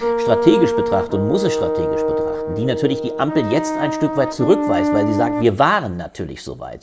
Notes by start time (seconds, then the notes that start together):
0.00 A#3
1.08 D#3
3.26 D#4
4.37 D4